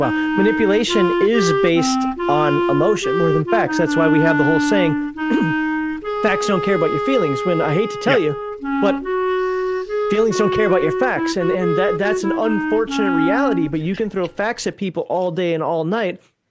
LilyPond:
\new Staff \with { instrumentName = "clarinet" } { \time 4/4 \tempo 4 = 140 dis'2 f'4 g'4 | c'4 f'2 g'4 | f'8 dis'8 d'2. | dis'2 gis'2~ |
gis'1 | cis'4 fis'2 gis'4 | fis'2 e'8 fis'8 gis'4 | fis'8 e'8 dis'4 cis'2 | }